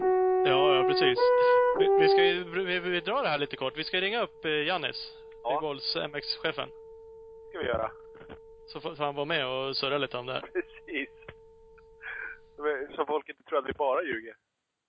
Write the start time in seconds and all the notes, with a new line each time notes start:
0.00 F#4
1.16 B4
1.76 G4
2.34 A4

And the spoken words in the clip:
Ja, ja precis. Vi, vi ska ju, vi, vi drar det här lite kort. Vi ska ringa upp eh, Jannis. Ja. Balls MX-chefen. ska vi göra. Så får får han vara med och surra lite om det här. Precis. Så- Så folk inte tror att vi bara ljuger.